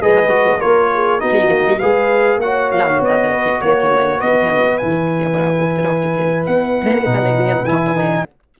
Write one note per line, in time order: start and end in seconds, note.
0.00 0.60 G#3
0.00 0.29 G#4
0.00 0.58 B4
0.00 0.60 D#5
0.29 0.59 F#4
0.58 1.22 A#3
0.58 1.19 F4
0.58 0.88 A#4
0.58 1.20 C#5
0.93 1.20 G#4
1.19 1.48 B3
1.19 1.79 D#4
1.19 1.79 F#4
1.19 1.78 D#5
1.48 1.78 A#3
1.78 2.37 G#3
1.78 2.41 G#4
1.78 2.39 B4
1.78 2.38 F5
2.37 2.97 A#3
2.37 4.80 F#4
2.37 2.71 F#5
2.43 3.30 C#5
2.71 3.01 F5
3.00 3.60 B3
3.00 3.61 D#5
3.30 3.60 B4
3.61 4.21 A#3
3.61 4.20 C#5
3.61 4.17 C#5
4.17 4.81 B3
4.17 8.22 B4
4.17 4.78 D#5
4.78 6.47 E3
4.78 7.04 E4
4.78 6.42 G#5
6.46 7.06 B3
6.46 7.65 F#5
7.04 7.63 B2
7.04 7.64 D#4
7.63 8.23 E3
7.63 7.96 E4
7.63 8.25 G#5
7.96 8.25 D#4